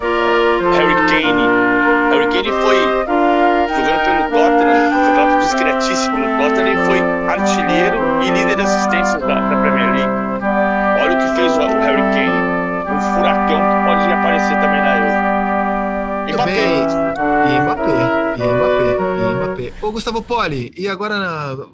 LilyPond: <<
  \new Staff \with { instrumentName = "flute" } { \time 4/4 \tempo 4 = 98 d''4 c''4 ais'2 | dis''4 f''4 g''4 f''4 | g''4 e''2 d''4~ | d''4 c''8 d''4. c''4~ |
c''4 d''4 e''2 | d''1~ | d''2. e''4 | fis''4 e''4 d''4 cis''4 | }
  \new Staff \with { instrumentName = "oboe" } { \time 4/4 ais'4 a'4 f'2 | c''4 ais'2~ ais'8 gis'8 | g'2 a'2 | g'4. a'8 g'8 f'8 e'4~ |
e'4 g'2 a'4~ | a'4 g'2.~ | g'1 | fis'4 ais'4 b'4 ais'4 | }
  \new Staff \with { instrumentName = "clarinet" } { \time 4/4 f'4. dis'8 d'2 | g'4 f'4 dis'4 d'4~ | d'4 c'2. | b4 c'4 b4 g4~ |
g4 b4 c'2~ | c'4 b2.~ | b2. cis'4 | d'4 e'4 fis'2 | }
  \new Staff \with { instrumentName = "bassoon" } { \time 4/4 ais4 f4 ais,4 ais4 | c'4 d'4 dis'4 ais4 | b4 c'4 a4 f4 | g8 f8 e8 f8 g4 c4~ |
c4 g4 c'8 b8 a8 g8 | f4 g2.~ | g2. e4 | d4 cis4 b,4 fis4 | }
>>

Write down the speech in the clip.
Uh, Harry Kane. Harry Kane foi jogando pelo Tottenham, campeonato discretíssimo do Tottenham, ele foi artilheiro e líder de assistências da, da Premier League. Olha o que fez o, o Harry Kane, um furacão que pode aparecer também na Euro. Muito Mbappé. bem. E Mbappé, e Mbappé, e Mbappé. Ô, Gustavo Poli, e agora,